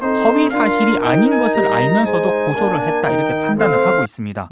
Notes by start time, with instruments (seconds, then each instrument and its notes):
0.00 tuba C4, trombone D#4, horn A4, trumpet C5
0.49 tuba D4, trombone F4, horn A#4, trumpet F5
1.01 trombone D#4, tuba D#4, trumpet G5
1.30 trumpet G#5
1.54 tuba G3, trumpet A#5
2.04 tuba G#3, horn C5, trumpet G#5
2.53 tuba A#3, trombone D4, horn A#4
3.04 tuba D#3, trombone D#4, trumpet G5
3.56 tuba A3, trombone C4, horn C5, trumpet F5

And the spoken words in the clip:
허위 사실이 아닌 것을 알면서도 고소를 했다 이렇게 판단을 하고 있습니다.